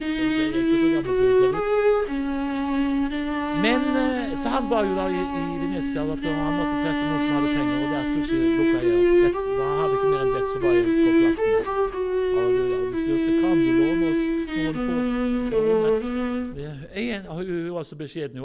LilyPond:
\new Staff \with { instrumentName = "viola" } { \time 4/4 \tempo 4 = 116 dis'4 e'4 fis'4 gis'4 | cis'2 d'2 | cis'1 | d'1 |
e'4 f'4 g'2~ | g'8 f'8 e'4 a'8 g'8 fis'4~ | fis'4 e'2. | dis'8 b4. a4 b4 | }